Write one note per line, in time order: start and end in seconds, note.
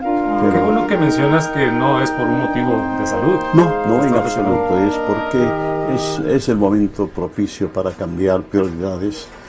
0.00 0.92 D4
0.00 0.89 F4
0.00 2.68 A#4
0.00 0.88 F5
0.92 4.44 D#4
0.92 2.22 D#4
0.92 3.56 G5
2.22 2.66 D4
2.66 3.10 C4
2.66 4.44 C5
3.10 3.54 A#3
3.56 4.46 G#3
3.56 4.88 F5
4.44 5.35 A#3
4.44 5.33 D4
4.44 6.20 A#4
4.88 6.21 D#5
5.33 6.24 D#3
5.33 6.22 G4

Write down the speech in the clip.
Qué bueno que mencionas que no es por un motivo de salud. No, no en absoluto. Es porque es, es el momento propicio para cambiar prioridades.